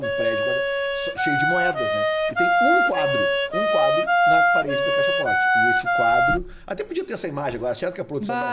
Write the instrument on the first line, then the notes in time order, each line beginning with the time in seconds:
clarinet
0.01 C#5
1.16 F#5
1.73 D#5
2.35 F5
2.92 C#5
3.51 D#5
4.05 F5
4.67 C#5
5.25 F#5
5.84 F5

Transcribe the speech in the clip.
um prédio guarda, cheio de moedas, né? E tem um quadro, um quadro na parede da caixa forte. E esse quadro, até podia ter essa imagem agora, certo que a produção bah, vai